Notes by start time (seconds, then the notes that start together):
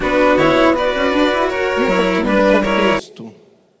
0.00 B3 D4 F#4 B4
0.37 E4 C#5
0.74 F#4 B4 D5
0.95 C#4
1.12 D4
1.33 E4
1.48 F#4 A#4 C#5
1.86 F#3 E4
2.23 G3 D4 B4
2.62 E4 A#4 C#5